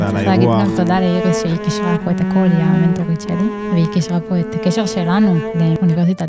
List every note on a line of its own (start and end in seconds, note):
0.00 0.96 A2
0.96 1.46 A3
1.53 2.00 G#3
2.00 3.00 F#3
3.01 3.99 G#3
3.99 5.98 A3